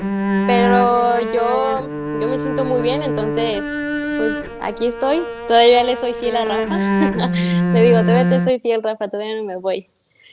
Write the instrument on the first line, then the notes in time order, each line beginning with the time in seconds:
cello
0.00 G3
0.87 A3
1.78 D3
3.53 D4
4.46 A#3
6.23 A3
6.67 G3
7.14 F3